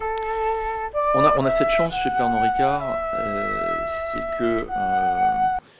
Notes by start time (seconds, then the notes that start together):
0.00 A4
0.93 D5
1.41 E5
1.89 F#5
2.79 E5
4.66 F#5